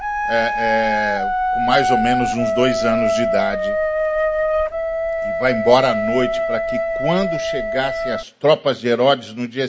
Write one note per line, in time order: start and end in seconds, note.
0.00 1.17 G#5
1.17 2.35 F#5
2.35 3.51 E5
3.51 4.68 D#5
4.70 8.23 E5